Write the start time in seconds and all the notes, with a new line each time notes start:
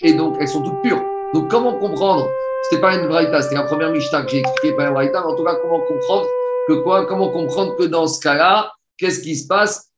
0.01 G4
2.11 C5
3.13 D5
4.22 C5
5.27 B4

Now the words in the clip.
et donc elles sont toutes pures. Donc comment comprendre ce n'était pas une braïta, c'était la première Mishnah que j'ai expliqué, pas une braïta, mais en tout cas, comment comprendre que quoi Comment comprendre que dans ce cas-là, qu'est-ce qui se passe?